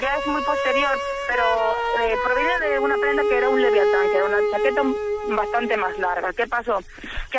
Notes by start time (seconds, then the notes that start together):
0.00 C#5
1.31 B4
1.57 A#4
2.09 B4
2.61 G#4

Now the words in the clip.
ya es muy posterior, pero eh, proviene de una prenda que era un leviatán, que era una chaqueta bastante más larga. ¿Qué pasó? Que